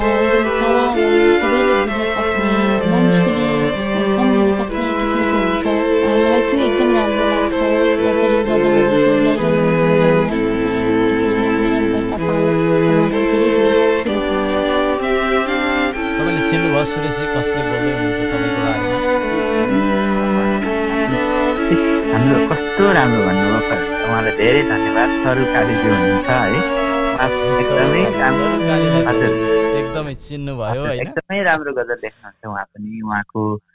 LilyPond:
<<
  \new Staff \with { instrumentName = "violin" } { \time 4/4 \tempo 4 = 64 e''4 f''4 e''4 d''4~ | d''4 e''4 c''4 d''4 | c''8 b'8 c''4 b'4 a'4~ | a'4 b'4 c''4 d''4 |
e''8 f''8 g''4 fis''2~ | fis''4 e''2. | fis''4. g''8 a''4 g''4 | fis''8 e''8 d''4 e''8 d''8 cis''4 | }
  \new Staff \with { instrumentName = "violin" } { \time 4/4 c''8 b'8 a'8 b'8 c''2~ | c''4 b'4 a'4 b'4 | a'2 gis'4 e'4~ | e'4 gis'4 a'4 g'4~ |
g'4 a'2. | b'2 a'2~ | a'2. b'4 | cis''4 b'2 a'4 | }
  \new Staff \with { instrumentName = "viola" } { \time 4/4 a'8 g'8 f'8 g'8 a'2 | g'4 e'2 f'8 e'8~ | e'4 f'8 d'8 b4 c'4~ | c'4 e'2 d'4 |
c'8 d'8 e'4 d'2~ | d'2 cis'8 d'8 e'8 cis'8 | d'2 e'4 d'4 | cis'4 fis'4 e'2 | }
  \new Staff \with { instrumentName = "cello" } { \time 4/4 a4 d'4 a8 g8 f8 d8 | g4 gis4 a4. gis8 | a4 d4 e4 a,4~ | a,4 e4 a4 b4 |
c'4 cis'4 d'4. cis'8 | b8 a8 g4 a8 b8 cis'8 a8 | d'2 cis'4 b4 | ais4 b8 a8 gis8 e8 a4 | }
>>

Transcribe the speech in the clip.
एकदम साधारण सबैले बुझ्न सक्ने मन छुने सम्झिन सक्ने किसिमको हुन्छ। मलाई त्यो एकदम राम्रो लाग्छ। जसरी गजलहरू यसरी ल्याइरहनु भएछ बजारमा यो चाहिँ यसरी नै निरन्तरता पाओस्। उहाँलाई धेरै धेरै शुभकामना छ। तपाईँले चिन्नुभयो सुरेशजी कसले बोल्दै हुनुहुन्छ तपाईँको बारेमा? हाम्रो कस्तो राम्रो भन्नुभयो उहाँलाई धेरै धन्यवाद। सरू कालीज्यू हुनुहुन्छ है। उहाँ एकदमै एकदमै चिन्नुभयो एकदमै राम्रो गजल लेख्नुहुन्छ उहाँ पनि। उहाँको